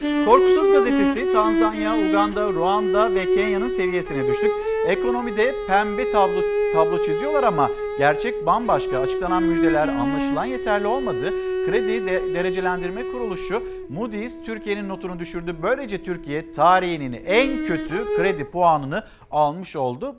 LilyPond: \new Staff \with { instrumentName = "viola" } { \time 4/4 \tempo 4 = 104 d'8 fis'8 g'8 cis'8 fis'8 e'8 dis'4 | fis'2. gis'4 | a'8 fis'8 gis'2.~ | gis'2. fis'4 |
e'4 cis'4 fis'2~ | fis'1 | e'1~ | e'2 dis'4 gis'4 | }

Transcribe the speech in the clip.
Korkusuz gazetesi Tanzanya, Uganda, Ruanda ve Kenya'nın seviyesine düştük. Ekonomide pembe tablo tablo çiziyorlar ama gerçek bambaşka. Açıklanan müjdeler anlaşılan yeterli olmadı. Kredi de, derecelendirme kuruluşu Moody's Türkiye'nin notunu düşürdü. Böylece Türkiye tarihinin en kötü kredi puanını almış oldu.